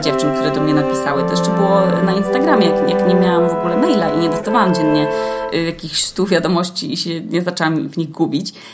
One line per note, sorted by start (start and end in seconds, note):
0.00 1.11 C4
0.00 2.21 C4
0.00 1.12 G4
0.00 0.55 E5
0.55 3.33 D5
1.12 2.21 F3
1.12 2.21 A4
2.21 3.32 G3
2.21 4.43 B3
2.21 3.32 G4
3.32 4.44 G#3
3.32 4.42 B4
3.32 4.42 E5
4.42 5.56 A3
4.42 5.55 E4
4.42 5.53 A4
4.42 5.53 C5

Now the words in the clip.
dziewczyn, które do mnie napisały. To jeszcze było na Instagramie, jak, jak nie miałam w ogóle maila i nie dostawałam dziennie y, jakichś stu wiadomości i się nie zaczęłam w nich gubić.